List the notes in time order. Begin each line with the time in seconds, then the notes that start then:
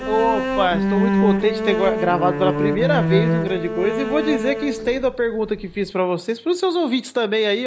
0.00 C4
0.71 G3
1.40 A3
2.09 D3
2.77 E3
3.46 A3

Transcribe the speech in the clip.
Opa, estou muito contente de ter gra- gravado pela primeira vez um Grande Coisa e vou dizer que estendo a pergunta que fiz pra vocês, pros seus ouvintes também aí,